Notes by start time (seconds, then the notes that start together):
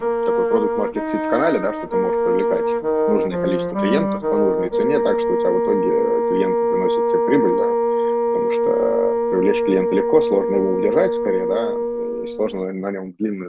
0.00 A#3
0.94 D#4
1.90 A#3
2.81 D#3
3.31 F3
3.73 G3
4.20 D#3
4.70 A#3